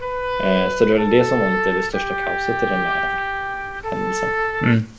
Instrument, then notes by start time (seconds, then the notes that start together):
oboe
0.00 B4
0.97 A4
1.92 G4
3.83 A4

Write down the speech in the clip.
Eh, så det var det som var lite det största kaoset i den där händelsen. Mm,